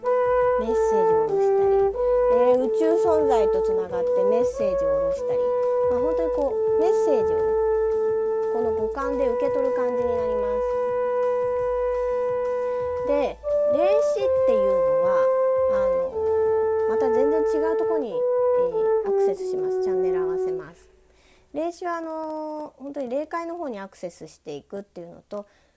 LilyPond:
\new Staff \with { instrumentName = "horn" } { \time 4/4 \tempo 4 = 93 b'4 a'4 g'4 b'4 | a'2 b'4 cis''4 | b'2 a'2~ | a'2 b'2~ |
b'1~ | b'8. d''4~ d''16 c''2~ | c''4 a'2. | b'4 a'8 g'8 fis'2 | }